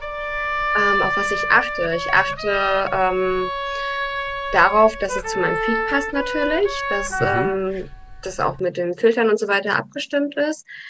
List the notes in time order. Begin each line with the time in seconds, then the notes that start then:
0.00 D5
1.91 C#5
2.36 D#5
2.85 C#5
5.08 B4
5.23 A4
6.14 B4
6.64 C#5
7.10 F#4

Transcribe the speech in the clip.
Ähm, auf was ich achte. Ich achte ähm, darauf, dass es zu meinem Feed passt natürlich, dass mhm. ähm, das auch mit den Filtern und so weiter abgestimmt ist.